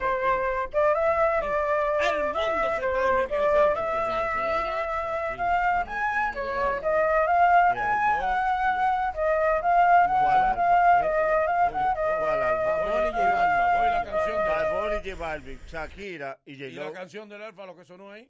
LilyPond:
\new Staff \with { instrumentName = "flute" } { \time 4/4 \tempo 4 = 128 c''4. d''8 e''4 d''4~ | d''4 e''4 c''4 d''4 | e''2.~ e''8 f''8~ | f''8 gis''4 cis''4 dis''4 f''8~ |
f''8 gis''4 fis''2 dis''8~ | dis''8 f''4 fis''4 f''4 dis''8~ | dis''8 f''8 fis''8 dis''2~ dis''8 | f''2 dis''2 | }